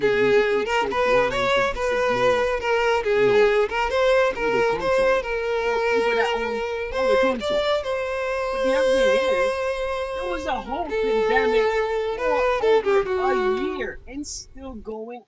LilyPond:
\new Staff \with { instrumentName = "violin" } { \time 4/4 \tempo 4 = 138 gis'4. ais'8 b'4 cis''4 | b'2 ais'4 gis'4~ | gis'8 ais'8 c''4 ais'4 c''4 | ais'1 |
c''4 d''4 c''2~ | c''1~ | c''8 ais'8 a'2. | b'4 a'8 g'8 fis'2 | }